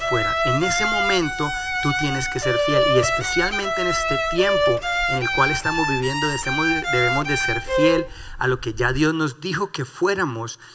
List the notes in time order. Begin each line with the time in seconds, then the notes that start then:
0.00 E5
0.60 F5
1.22 F#5
2.42 D5
3.02 E5
3.20 F#5
3.51 G5
3.64 E5
4.37 D5
4.82 F5
5.21 G5
5.64 A5
6.02 A#5
6.44 G5
6.83 F5
7.24 G5
7.67 C5